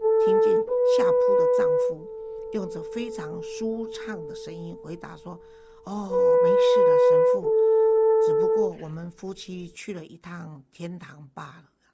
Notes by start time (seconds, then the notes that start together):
0.00 A4
0.67 B4
1.98 A4
6.09 B4
7.42 A4